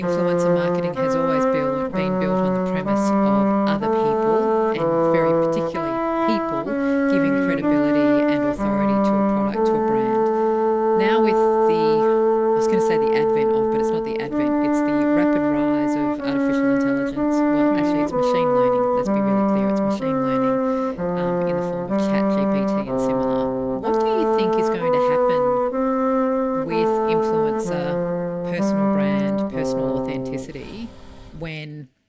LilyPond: \new Staff \with { instrumentName = "bassoon" } { \time 4/4 \tempo 4 = 63 f4 c'4 fis4 g4 | a4 e4 e'4 cis'4 | d'4 g4 a2~ | a2. d'4~ |
d'4 cis'4 d'4 b4 | g4 c'4 f4 g4 | c4 a4 b4 c'4 | a4 f4 g4 c4 | }